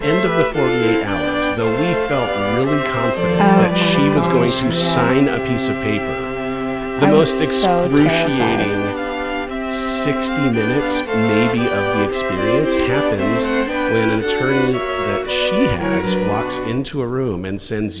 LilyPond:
<<
  \new Staff \with { instrumentName = "violin" } { \time 4/4 \tempo 4 = 114 e''4 f''4 g''4 f''4~ | f''4 e''4 d''2 | e''1~ | e''2. g''4~ |
g''4 f''4 e''4. f''8 | g''8 f''16 g''16 f''4 g''4 e''8 d''8 | c''8 d''8 e''8 fis''8 g''4 fis''4 | e''4 d''4 cis''8 b'4. | }
  \new Staff \with { instrumentName = "violin" } { \time 4/4 c''8 b'8 a'4 d''4 c''4 | d''4 c''2 b'4 | c''4 g'2.~ | g'1~ |
g'1~ | g'4 c''4 d''4 c''4 | g'4 c''4 b'4 a'8 b'8 | cis''4 b'4 ais'4 fis'4 | }
  \new Staff \with { instrumentName = "viola" } { \time 4/4 a'8 g'8 f'8 e'8 d'4 a'4 | g'2 a'4 g'4~ | g'4 c'2.~ | c'2. d'4~ |
d'2 c'2 | d'4 a'4 g'4. f'8 | e'8 d'8 c'4 d'8 e'8 fis'4~ | fis'2 e'8 d'4. | }
  \new Staff \with { instrumentName = "cello" } { \time 4/4 a4 d'8 c'8 b4 a4 | b4 c'4 f4 g4 | c4 c'4 c2~ | c4 c'2 b4~ |
b2 c'2 | b4 a4 b4 c'4~ | c'8 b8 a4 b8 cis'8 d'4 | ais4 b4 fis4 b,4 | }
>>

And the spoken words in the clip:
end of the 48 hours, though we felt really confident Oh that she was going gosh, to sign a piece of paper, the I most so excruciating 60 minutes, maybe, of the experience happens when an attorney that she has walks into a room and sends